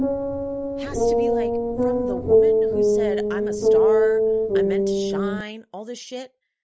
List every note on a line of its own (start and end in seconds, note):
0.00 0.90 C#4
0.95 1.77 A#3
1.77 2.21 B3
2.27 2.71 A3
2.71 3.61 G#3
3.61 4.49 A3
4.49 5.39 G3